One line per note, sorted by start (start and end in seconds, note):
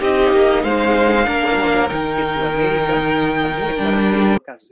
0.00 0.32 C4
0.00 1.24 D#4
0.00 0.63 G4
0.00 0.63 D#5
0.32 0.63 A#3
0.63 1.26 G#3
0.63 1.26 C5
0.63 1.88 F5
1.24 1.90 A#3
1.24 1.87 D4
1.24 4.37 A#4
1.88 3.78 D#3
1.88 3.76 D#4
1.88 4.37 G5
3.76 4.37 G3
3.76 4.37 D4